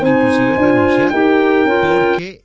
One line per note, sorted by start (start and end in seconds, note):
0.00 0.56 C4
0.00 0.56 D#4
0.00 1.09 C5
0.00 1.09 G#5
0.56 1.10 D4
0.56 1.12 F4
1.09 1.64 D#4
1.09 1.67 G4
1.09 2.19 A#4
1.09 2.18 G5
1.64 2.19 C#4
1.64 2.19 F4